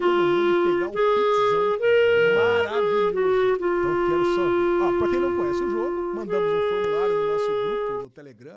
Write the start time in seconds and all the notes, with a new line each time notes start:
0.00 F4
0.93 G#4
1.79 A#4
2.69 G#4
3.12 F#4
3.58 F4
6.26 G#4